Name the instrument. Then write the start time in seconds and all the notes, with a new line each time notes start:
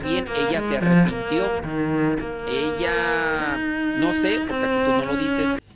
cello
0.03 C4
0.26 A#3
0.55 G#3
0.81 F3
1.08 A#3
1.63 D#3
2.20 A#3
3.39 D#4
4.49 C4
5.04 C#4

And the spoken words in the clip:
bien, ella se arrepintió. Ella no sé, porque aquí tú no lo dices,